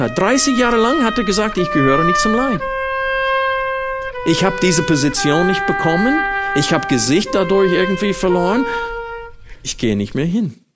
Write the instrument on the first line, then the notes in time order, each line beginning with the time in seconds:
oboe
0.00 D#5
1.57 D5
2.59 C5
4.13 B4
5.15 G4
7.25 C5
8.28 A#4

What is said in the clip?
hat. 30 Jahre lang hat er gesagt, ich gehöre nicht zum Leib. Ich habe diese Position nicht bekommen. Ich habe Gesicht dadurch irgendwie verloren. Ich gehe nicht mehr hin.